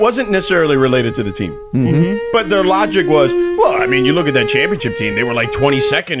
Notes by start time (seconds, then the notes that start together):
0.00 G#4
1.82 A#4
2.40 D#4
2.99 F4
3.63 F#4
4.16 G#4
4.79 A#4
5.42 G#4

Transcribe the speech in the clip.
wasn't necessarily related to the team, mm-hmm. but their logic was, well, I mean, you look at that championship team; they were like 22nd